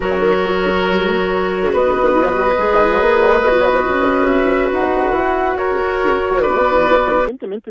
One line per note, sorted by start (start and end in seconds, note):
0.00 1.71 F#3
0.00 2.56 F#4
0.00 1.72 A#4
0.00 1.74 C#5
1.72 2.57 B3
1.72 5.58 B4
1.72 4.26 D#5
2.56 3.00 G#3
2.56 3.42 G#4
3.00 3.42 A#3
3.42 3.85 B3
3.42 7.29 F#4
3.87 4.71 C#4
4.26 4.69 E5
4.71 5.12 D#4
4.71 5.57 F#5
5.12 5.54 E4
5.56 6.42 F#4
5.56 6.42 A#4
5.56 6.41 C#5
6.41 7.29 B3
6.41 7.27 B4
6.41 7.27 D5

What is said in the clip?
parece que sí, eh, el gobierno mexicano no debió haber intercedido por Salvador eh, Cienfuegos, independientemente